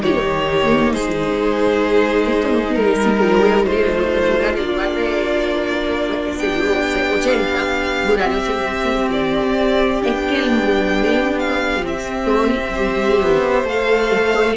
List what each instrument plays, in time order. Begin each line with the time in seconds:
0.00 cello D#3, viola D#4, violin G4 C#5
0.92 cello G#3, violin G#4 C5
2.74 cello G3, violin A#4
3.64 cello A3, violin F4 C5
4.55 cello A#3, viola D4, violin D5
6.35 cello B3, violin G4 G5
7.27 violin F5
8.18 cello C4, viola C4, violin E5
9.11 violin D5
10.01 cello B3, viola D4, violin G5
11.38 violin F5
11.83 viola C4, cello C4, violin E5
12.72 viola G4, violin C5
13.21 cello B3
13.63 cello A3, viola A4, violin F5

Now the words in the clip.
que yo, yo dije, no, Señor, esto no quiere decir que yo voy a durar, durar en lugar de, de, después, qué sé yo, 80, duraré 85, no. es que el momento que estoy viviendo, estoy